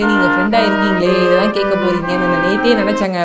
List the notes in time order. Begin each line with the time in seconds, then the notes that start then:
0.00 G#3 D4 F4 A#4
0.50 G3 D#4 A#4 D#5
1.00 F3 G#4 C5 D5
1.53 G3 G4 B4
1.78 F4
2.01 C3 D#4 G4 C5
2.54 C4 G5
2.78 C5